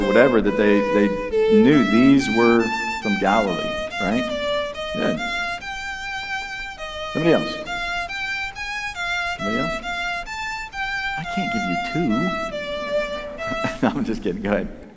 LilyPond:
\new Staff \with { instrumentName = "violin" } { \time 4/4 \tempo 4 = 139 c''4 b'2 a'4 | e''4 g''4 a''4 g''8 f''8 | dis''4 f''8 dis''8 d''4 dis''4 | f''4 g''2~ g''8. dis''16~ |
dis''4.~ dis''16 f''4 g''4 gis''16~ | gis''8. f''4 e''4 f''4 a''16~ | a''8. g''4~ g''16 f''2 | e''4 d''2 e''4 | }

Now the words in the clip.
whatever, that they, they knew these were from Galilee, right? Good. Somebody else? Anybody else? I can't give you two. no, I'm just kidding. Go ahead.